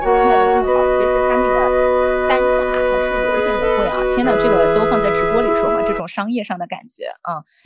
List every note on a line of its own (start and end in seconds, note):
0.00 0.63 A#3
0.00 3.30 F#4
0.00 0.60 C#5
0.00 0.62 F#5
0.62 4.22 B3
0.62 6.00 B4
0.62 4.22 D#5
3.30 3.59 G#4
3.59 3.89 A4
3.92 4.21 F#4
4.21 5.42 E3
4.21 6.00 G#4
4.21 6.00 E5
5.42 6.00 E4